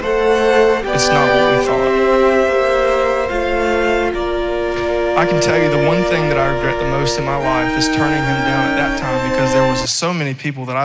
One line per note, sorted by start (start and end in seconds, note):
0.00 0.84 A3
0.00 0.80 A4
0.00 0.82 C5
0.00 0.84 F#5
0.80 1.67 B3
0.80 3.27 G4
0.80 1.64 D5
0.80 1.66 G5
1.64 2.47 C4
1.64 4.10 C5
1.64 3.28 E5
2.47 3.29 A#3
3.28 4.13 A3
3.28 7.40 F4
3.28 4.10 F5
4.13 7.41 A#3
4.13 9.04 A#4
4.13 7.39 D5
7.39 9.86 D#4
7.39 8.23 D#4
7.39 9.02 G5
8.23 9.01 C#4
9.01 9.83 C4
9.01 9.86 C5
9.01 9.84 A5